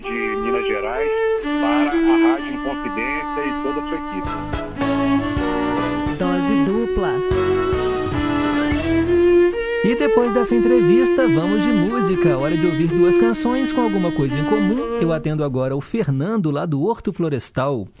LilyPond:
\new Staff \with { instrumentName = "viola" } { \time 4/4 \tempo 4 = 126 g'2 a'4 d'4 | e'4 d'2.~ | d'2 cis'4 d'4~ | d'4 cis'4 fis'2~ |
fis'4 d'4. e'8 f'4 | ais'4 a'8 g'8 f'4. e'8 | d'4 g'8 f'8 dis'4 f'4 | dis'2 d'4 ais4 | }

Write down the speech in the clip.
de Minas Gerais para a Rádio Inconfidência e toda a sua equipe. Dose dupla. E depois dessa entrevista, vamos de música. Hora de ouvir duas canções com alguma coisa em comum. Eu atendo agora o Fernando, lá do Horto Florestal.